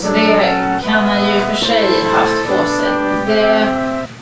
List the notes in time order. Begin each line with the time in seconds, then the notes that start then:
0.00 F#3 D4 A4 D5
0.41 C#4 F#5
0.81 G#3 B3 B4 E5
1.61 A3 E4 A4 C5
2.44 B3 D4 D5
2.83 G4
3.23 C4 E5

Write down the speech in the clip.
Så det kan han ju i och för sig haft på sig. Det är